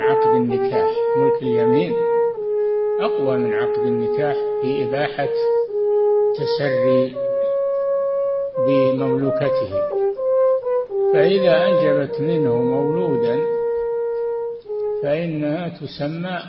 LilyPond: \new Staff \with { instrumentName = "horn" } { \time 4/4 \tempo 4 = 127 a'4 g'8 a'8 ais'4 a'4 | ais'4 gis'2.~ | gis'2. ais'4 | gis'4. ais'8 c''4 cis''4~ |
cis''2 c''4 ais'8 dis''8 | c''8 d''8 g'8 c''4 b'8 g'4 | c''4. ais'2~ ais'8~ | ais'2. gis'4 | }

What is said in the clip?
عقد النكاح. ملك اليمين أقوى من عقد النكاح في إباحة تسري بمملوكته. فإذا أنجبت منه مولودا فإنها تسمى